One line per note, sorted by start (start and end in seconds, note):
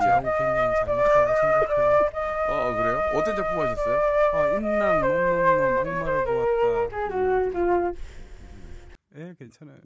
0.00 0.21 F5
0.23 0.85 D#5
0.87 1.25 D5
1.25 1.67 D#5
1.68 2.09 D5
2.12 3.76 D#5
3.76 4.59 D5
4.62 5.02 D#5
5.02 5.84 C5
5.84 6.05 C#5
6.05 6.25 C5
6.25 6.88 A#4
6.91 7.09 G#4
7.09 7.51 F#4
7.53 7.95 F4